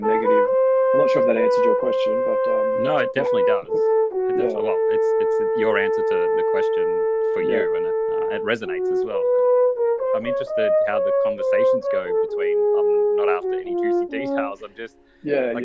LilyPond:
\new Staff \with { instrumentName = "horn" } { \time 4/4 \tempo 4 = 132 a'8 b'8 c''2 b'4 | c''2. b'4 | a'4 fis'4 a'2~ | a'1~ |
a'2. fis'4 | b'4. ais'8 c''8 cis''8 dis''4 | cis''4 c''4 cis''8 a'8 gis'4~ | gis'4. fis'8 f'4 cis'4 | }